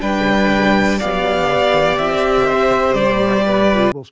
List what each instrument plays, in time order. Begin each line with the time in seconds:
0.00 cello G3, viola D4, violin B4 G5
0.98 cello B3, viola G4, violin D5 F5
1.98 cello C4, violin E5
2.45 violin C5
2.93 cello G3, violin D5
3.45 violin B4
3.73 viola F4